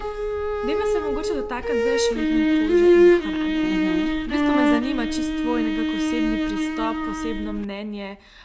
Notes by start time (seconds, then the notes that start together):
0.00 G#4
1.63 A#4
2.16 D#4
2.68 F4
3.20 D#4
4.30 D4
4.81 D#4